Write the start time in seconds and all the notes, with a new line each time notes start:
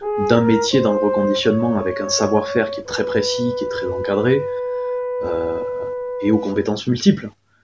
0.01 G#4
0.34 A#4
0.71 C5
1.42 C#5
2.85 B4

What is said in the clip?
d'un métier dans le reconditionnement avec un savoir-faire qui est très précis, qui est très encadré, euh, et aux compétences multiples.